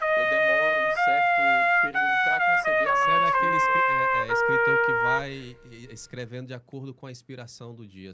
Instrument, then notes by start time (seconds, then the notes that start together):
trumpet
0.00 D#5
0.96 F5
1.93 F#5
2.39 F5
2.64 D#5
2.85 C#5
3.33 C5
4.29 A#4